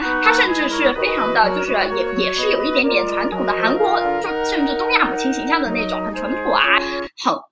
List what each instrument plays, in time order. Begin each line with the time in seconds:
0.00 bassoon B3, clarinet D#4, oboe F#4, flute B4
0.22 bassoon A#3
0.45 bassoon G#3, clarinet E4, oboe G#4
0.69 oboe A#4, flute C#5
0.94 bassoon D#3, clarinet F#4, oboe B4, flute D#5
1.20 bassoon E3
1.41 bassoon F#3, oboe A#4, flute C#5
1.65 bassoon G#3, oboe B4
1.88 bassoon A#3, oboe C#5
2.14 bassoon F#3
2.35 bassoon B3, flute D#5
2.58 oboe B4
2.81 bassoon A#3, clarinet F4, oboe A#4, flute D5
3.05 bassoon G#3
3.31 bassoon F#3, clarinet F#4, flute D#5
3.56 bassoon F3
3.76 bassoon D#3, clarinet F4, flute F5
4.01 bassoon D3
4.23 bassoon D#3, clarinet D#4, flute F#5
5.65 bassoon F#3, flute D#5
6.12 bassoon G#3, oboe G#4, flute C5
6.61 bassoon C#3, clarinet F4, flute C#5